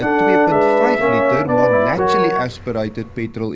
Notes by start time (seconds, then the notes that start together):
0.00 D4 A4 F#5
0.48 G#3 B4 E5
0.99 A#3 C#4 C#5
1.45 B3 D4 B4 D5
1.71 E4
1.95 F#3 F#4 A#4 C#5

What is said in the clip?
'n 2.5 liter maar naturally aspirated petrol